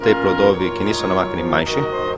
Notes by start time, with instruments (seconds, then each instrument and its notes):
0.00 bassoon A#3, clarinet C#4, saxophone F4, oboe A#4
0.52 clarinet F4, saxophone A#4, oboe C#5
0.84 bassoon G#3
1.07 bassoon F#3
1.36 bassoon F3
1.63 bassoon D#3, clarinet F#4, oboe D#5
1.90 saxophone C5